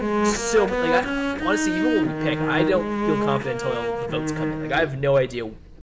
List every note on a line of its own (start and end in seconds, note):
0.00 0.34 G#3
0.36 0.68 A#3
0.68 1.02 B3
1.04 1.38 C#4
1.39 2.05 D#4
2.05 2.73 D#3
2.73 3.41 G#3
3.41 4.09 A#3
4.09 4.77 D#3